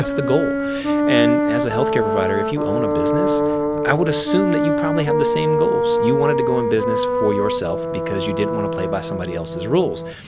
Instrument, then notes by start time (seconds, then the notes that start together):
bassoon
0.00 C#4
0.83 D4
1.68 A3
2.54 D3
4.24 D4
5.05 A#3
6.76 B3
7.60 E3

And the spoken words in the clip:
That's the goal. And as a healthcare provider, if you own a business, I would assume that you probably have the same goals. You wanted to go in business for yourself because you didn't want to play by somebody else's rules.